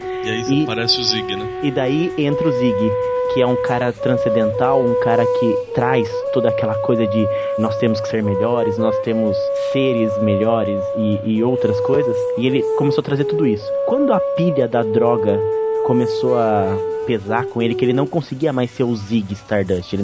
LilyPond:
\new Staff \with { instrumentName = "horn" } { \time 4/4 \tempo 4 = 106 fis'1 | b'2. cis''4 | b'2 ais'8. b'16 cis''4~ | cis''2~ cis''8 b'8 ais'8 c''8 |
cis''1 | b'2 a'4 gis'4 | cis''2 a'2~ | a'2~ a'8 g'8 fis'4 | }